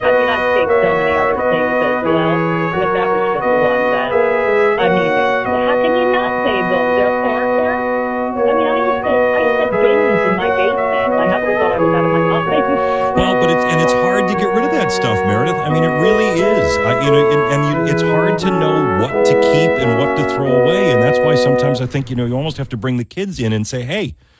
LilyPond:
<<
  \new Staff \with { instrumentName = "trumpet" } { \time 4/4 \tempo 4 = 88 dis''4 e''4 dis''4 cis''4~ | cis''4 dis''4 e''4 fis''4 | dis''1~ | dis''16 cis''4 dis''4 e''4 fis''8 e''16~ |
e''16 dis''4 cis''2 dis''8.~ | dis''4 cis''2 dis''4 | e''4 cis''4 b'4 a'4 | e''2 dis''2 | }
  \new Staff \with { instrumentName = "horn" } { \time 4/4 b'4 cis''4 b'2 | ais'4 b'2 cis''4 | b'1~ | b'16 cis''4 b'2 cis''8.~ |
cis''8. b'4. cis''4 b'8.~ | b'4 ais'2 b'4~ | b'4 a'4 gis'4 fis'4 | e'4 fis'2. | }
  \new Staff \with { instrumentName = "trombone" } { \time 4/4 fis'2. gis'4 | fis'2 gis'4 fis'4~ | fis'1~ | fis'2~ fis'16 gis'4 fis'8.~ |
fis'8. gis'16 a'16 gis'4 fis'4.~ fis'16~ | fis'1 | e'2~ e'8 dis'8 cis'4 | b4 cis'4 b2 | }
  \new Staff \with { instrumentName = "tuba" } { \time 4/4 b4 ais4 b4 e4 | fis4 b4 ais8 gis8 ais4 | b1~ | b16 ais4 b8 ais8 gis4 ais8.~ |
ais16 b4 e4 ais4 b8.~ | b4 fis2 b8 a8 | gis4 a4 e4 fis4 | gis4 ais4 b2 | }
>>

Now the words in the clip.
I mean, I've saved so many other things as well, but that was just one that, I mean, how can you not save them? They're artwork. I mean, I used to I used to have bins in my basement. My husband thought I was out of my mind. Well, but it's and it's hard to get rid of that stuff, Meredith. I mean, it really is. I, you know, and, and you, it's hard to know what to keep and what to throw away, and that's why sometimes I think you know you almost have to bring the kids in and say, "Hey,